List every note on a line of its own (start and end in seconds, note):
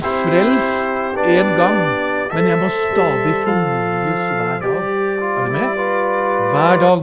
0.01 1.14 C4
0.01 1.13 E4
0.01 2.32 G4
0.01 1.16 C5
1.13 2.30 B3
1.13 2.29 D4
1.13 2.29 D5
2.29 2.90 A3
2.29 4.61 A4
2.29 5.75 C5
2.29 3.44 E5
2.90 3.45 G3
3.45 4.61 F3
3.45 4.61 F5
4.61 6.89 G3
4.61 5.19 G4
4.61 6.89 D5
5.20 5.49 F4
5.49 5.77 E4
5.75 6.89 F4
5.75 6.89 B4